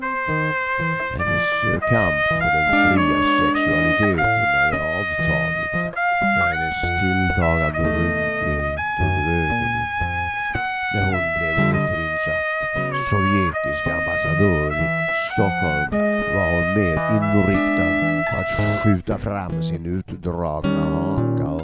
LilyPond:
\new Staff \with { instrumentName = "trumpet" } { \time 4/4 \tempo 4 = 101 c''2 d''4 dis''4 | f''4 cis''4 dis''4 f''4 | dis''2 f''4 fis''4~ | fis''8 e''8 dis''4.~ dis''16 gis''4~ gis''16~ |
gis''4.~ gis''16 fis''4 e''4 dis''16~ | dis''4.~ dis''16 cis''4 dis''4~ dis''16~ | dis''8. e''4 fis''4 dis''4~ dis''16~ | dis''4 e''2. | }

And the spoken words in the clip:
Hennes kamp för den fria sexualiteten hade avtagit med hennes tilltagande rynkighet under ögonen. När hon blev återinsatt sovjetisk ambassadör i Stockholm var hon mer inriktad på att skjuta fram sin utdragna haka